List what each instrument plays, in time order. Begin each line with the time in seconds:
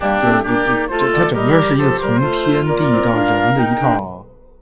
0.00 bassoon G3, clarinet A#3, oboe D4, flute G4
0.20 bassoon A3, clarinet C4
0.43 bassoon A#3, clarinet D4, oboe G4, flute D5
0.65 clarinet D#4
0.88 bassoon A3, clarinet F4, oboe A4, flute C5
1.12 flute D5
1.31 bassoon G3, clarinet G4, oboe A#4, flute D#5
1.52 flute D5
1.77 bassoon F3, oboe A4, flute C5
2.01 bassoon G3, oboe A#4
2.20 bassoon A3, clarinet F4, oboe C5
2.65 bassoon A#3, oboe A#4, flute D5
2.90 bassoon C4
3.11 bassoon D4, flute F5
3.54 clarinet D#4, bassoon D#4, flute G5
3.77 clarinet D4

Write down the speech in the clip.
对 对，就就这，它整个是一个从天地到人的一套